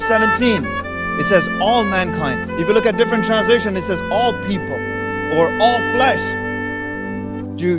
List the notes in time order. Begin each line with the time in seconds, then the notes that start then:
0.00 A4
0.39 B4
0.62 C#5
0.83 D5
1.65 C#5
2.05 A4
2.48 B4
2.92 A4
3.72 B4
4.53 A4